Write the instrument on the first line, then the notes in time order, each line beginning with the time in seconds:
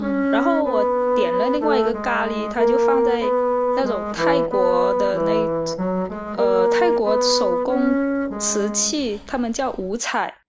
bassoon
0.00 C#4
0.64 B3
1.60 A3
1.92 G#3
2.56 A#3
3.19 B3
3.83 G#3
4.15 E3
4.49 B3
5.13 E3
5.77 F#3
6.08 G#3
6.37 A#3
7.03 B3
7.67 C#4
8.29 G#3